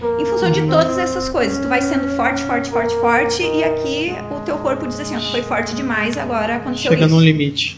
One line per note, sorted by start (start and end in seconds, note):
0.00 0.67 A#3
0.67 1.34 C4
1.35 2.70 C#4
2.70 3.38 A#3
3.39 4.05 D#3
4.05 7.42 G#3